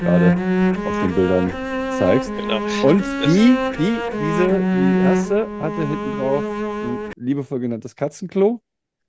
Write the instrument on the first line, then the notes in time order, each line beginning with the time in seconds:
cello
0.00 F3
0.37 F#3
0.75 G#3
1.09 A#3
1.52 C4
2.25 G#3
2.99 C#4
3.36 C4
3.75 A#3
4.11 G#3
4.50 F#3
5.24 G#3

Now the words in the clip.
gerade auf den Bildern zeigst. genau. Und Das- die, die, diese, die erste hatte hinten drauf ein liebevoll genanntes Katzenklo.